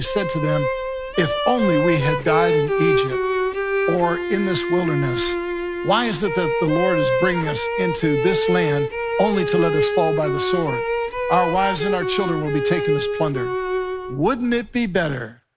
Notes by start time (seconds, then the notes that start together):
0.03 C5
1.13 D5
1.57 C5
1.99 B4
2.24 A4
2.67 G4
3.10 F#4
3.54 G4
4.00 F4
6.23 A#4
6.67 C5
7.32 A#4
7.44 A4
7.54 A#4
8.01 A4
8.90 A#4
9.33 G#4
10.23 F#4
10.65 A#4
11.11 B4
11.55 A#4
11.78 G#4
12.00 F#4
12.45 G#4
13.33 F#4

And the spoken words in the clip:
said to them, If only we had died in Egypt or in this wilderness. Why is it that the Lord is bringing us into this land only to let us fall by the sword? Our wives and our children will be taken as plunder. Wouldn't it be better